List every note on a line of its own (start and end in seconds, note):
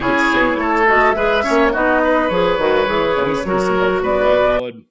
0.00 0.31 C#4
0.00 0.86 E4
0.00 0.57 G#4
0.00 0.87 C#5
0.32 0.57 B3
0.57 1.14 A3
0.57 1.16 A4
0.86 1.15 F#4
0.86 1.11 D#5
1.11 1.44 G#3
1.11 1.42 G#4
1.11 1.44 B4
1.11 1.69 E5
1.42 1.71 C#4
1.42 1.72 C#5
1.49 1.75 A#3
1.72 2.30 B3
1.72 2.30 D#4
1.72 2.01 F#4
1.72 2.28 D#5
2.04 3.47 B4
2.28 2.58 F3
2.28 2.59 G#4
2.28 4.02 C#5
2.58 2.86 D#3
2.58 2.86 F#4
2.86 3.15 E3
2.86 3.43 G#4
3.15 3.44 C#3
3.44 4.02 F#3
3.44 4.59 F#4
3.44 4.02 A#4
4.02 4.59 B3
4.02 4.59 B4
4.02 4.59 D5